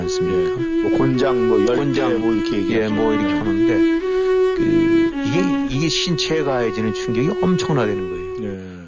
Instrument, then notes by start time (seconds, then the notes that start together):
viola
0.01 F#4
0.57 E4
1.14 F#4
1.71 E4
2.88 D4
3.44 E4
4.00 F#4
4.57 E4
5.11 C#4
5.73 F#4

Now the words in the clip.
않습니까? 뭐 곤장 뭐 열대 권장 뭐 이렇게 얘기하죠. 예, 뭐 이렇게 예. 하는데 그 이게 이게 신체에 가해지는 충격이 엄청나다는 거예요. 예.